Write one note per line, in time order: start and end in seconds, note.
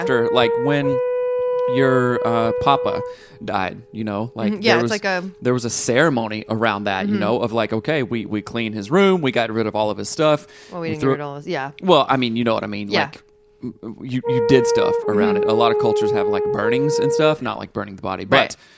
0.00 0.79 A#4
0.81 3.18 B4
3.18 14.23 G#4
14.23 15.02 A#4
15.02 16.60 G#4
16.61 17.40 A#4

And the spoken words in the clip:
after like when your uh, papa died. You know, like Mhm, yeah, there it's was like a- Mm-hmm. there was a ceremony around that. You know, of like okay, we we cleaned his room, we got rid of all of his stuff. Well, we didn't get threw- rid of all this. Yeah. well, I mean, you know what I mean. Yeah. Like you you did stuff around Mm-hmm. it. A lot of cultures have like burnings and stuff, not like burning the body, but Right.